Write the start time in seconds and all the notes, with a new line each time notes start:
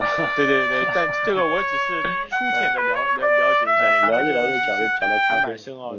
0.00 D5
1.35 C#5
2.31 F#5
2.77 B4
2.94 C#5
3.21 D5
3.65 E5
4.11 F#5
5.00 G5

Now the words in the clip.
对对对，但这个我只是粗浅嗯的了了了解一下，哎，咖啡聊着聊着讲讲到咖还啡，蛮深奥的。